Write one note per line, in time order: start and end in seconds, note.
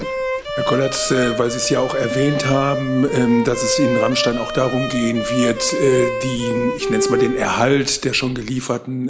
0.00 0.41 C5
0.44 0.80 D5
0.80 1.42 D#5
1.47 3.07 D5
3.07 3.48 A#4
3.52 4.11 C5
4.11 4.31 D5
4.31 5.13 D#5
5.14 5.54 D5
5.54 6.37 C5
6.38 6.79 B4
6.79 7.61 G4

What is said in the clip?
Herr Kollatz, äh, weil Sie es ja auch erwähnt haben, ähm, dass es in Rammstein auch darum gehen wird, äh, die, ich nenne es mal den Erhalt der schon gelieferten